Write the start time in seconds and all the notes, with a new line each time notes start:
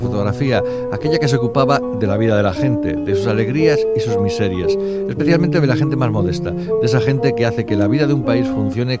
0.00 B2
0.51 B3
1.03 A#3
1.53 B3
2.04 C#4
2.55 D4
3.06 G3
3.58 A3
4.08 A#3
4.62 G3
5.16 D3
5.65 D#3
6.17 F3
6.67 A3
7.18 A#3
7.67 D#4
8.23 C4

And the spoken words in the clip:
fotografía, aquella que se ocupaba de la vida de la gente, de sus alegrías y sus miserias, especialmente de la gente más modesta, de esa gente que hace que la vida de un país funcione